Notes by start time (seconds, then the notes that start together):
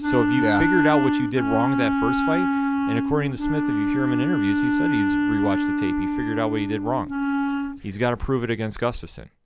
0.00 D4
1.32 C#4
3.37 D4
7.06 C#4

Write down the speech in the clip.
So if you Yeah. figured out what you did wrong that first fight, and according to Smith, if you hear him in interviews, he said he's rewatched the tape. He figured out what he did wrong. He's got to prove it against Gustafsson.